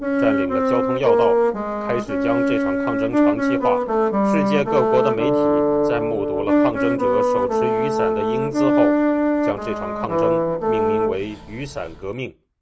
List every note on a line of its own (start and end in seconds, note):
0.00 0.48 C#4
0.48 1.00 C4
1.03 1.53 A#3
1.53 2.05 G#3
2.07 3.10 C#4
3.11 3.36 D4
3.36 3.59 C#4
3.59 3.85 B3
3.87 4.11 A3
4.11 4.62 G3
4.64 5.16 A3
5.16 6.45 D3
6.46 6.71 D4
6.73 6.97 C#4
6.97 7.48 B3
7.48 8.51 A3
8.51 9.55 D4
9.55 10.07 G#3
10.08 10.59 E3
10.59 11.11 A3